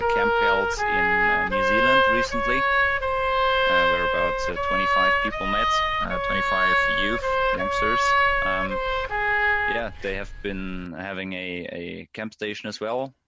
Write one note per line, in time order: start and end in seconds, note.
0.00 0.76 A#4
0.77 1.51 G#4
1.51 2.26 C5
2.30 3.00 C#5
3.00 4.52 C5
4.55 5.31 C#5
5.31 6.07 D#5
6.09 7.21 C#5
7.21 7.57 C5
7.57 8.69 C#5
8.69 9.07 C5
9.09 9.85 G#4